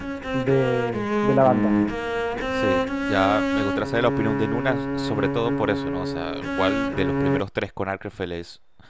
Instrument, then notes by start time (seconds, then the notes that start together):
cello
0.00 C#4
0.23 C4
0.49 A#3
0.93 G#3
1.44 G#2
1.88 A#3
2.41 C4
2.87 C#4
3.80 C#3
6.44 C#4
6.93 C#3